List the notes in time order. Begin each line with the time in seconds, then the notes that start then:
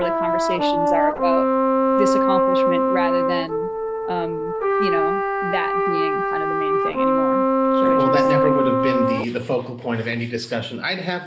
0.00 E4
0.58 D4
1.17 C4
3.47 A4
4.60 G4
6.92 C4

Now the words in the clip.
of the conversations are about this accomplishment rather than, um, you know, that being kind of the main thing anymore. Sure. Well, that never would have been the the focal point of any discussion I'd have